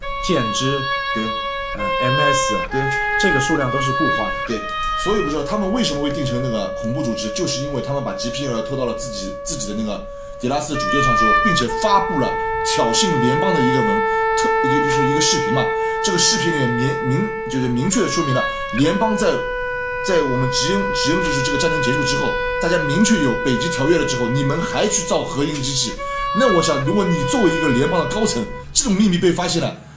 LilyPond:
\new Staff \with { instrumentName = "oboe" } { \time 4/4 \tempo 4 = 67 cis''2 c''4 gis'4 | cis''4 dis''4 cis''2~ | cis''1 | d''4 a'2.~ |
a'1 | cis''4 b'2.~ | b'1~ | b'4 cis''4 b'2 | }